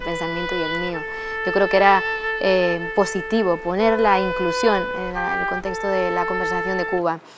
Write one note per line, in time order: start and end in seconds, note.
0.00 0.92 B4
0.92 3.73 A4
3.78 5.13 B4
5.13 5.60 G4
5.64 7.02 A4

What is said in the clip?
pensamiento y el mío. Yo creo que era eh, positivo poner la inclusión en en el contexto de la conversación de Cuba.